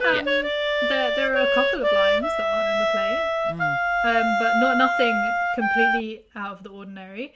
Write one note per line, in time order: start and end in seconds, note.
0.00 0.22 B4
0.25 0.43 C#5
0.43 1.32 D5
1.33 1.77 C#5
1.82 2.21 D5
2.21 3.54 E5
3.58 5.58 F5
5.58 6.00 G5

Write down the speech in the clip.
Um there there are a couple of lines that aren't in the play. Hmm. Um, but not nothing completely out of the ordinary.